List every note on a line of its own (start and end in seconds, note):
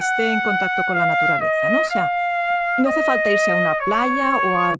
0.00 0.94 F#5
0.94 1.40 F5
1.40 1.88 D#5
1.90 2.85 F5
2.85 3.80 D#5
3.80 4.74 C#5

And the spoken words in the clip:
esté en contacto con la naturaleza, ¿no? O sea, no hace falta irse a una playa o al